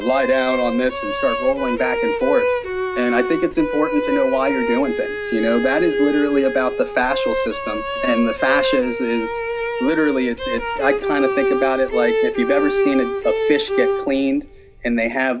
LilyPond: \new Staff \with { instrumentName = "violin" } { \time 4/4 \tempo 4 = 136 c''2 cis''4. b'8 | ais'4 b'4 fis'2 | b'2 ais'4 gis'4~ | gis'1 |
c''4 cis''2 c''4 | ais'2.~ ais'8 c''8 | ais'8 gis'8 g'2 a'4 | g'2 a'4 g'4 | }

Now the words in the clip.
lie down on this and start rolling back and forth. And I think it's important to know why you're doing things. You know, that is literally about the fascial system. And the fascia is, is literally, it's, it's, I kind of think about it like if you've ever seen a, a fish get cleaned and they have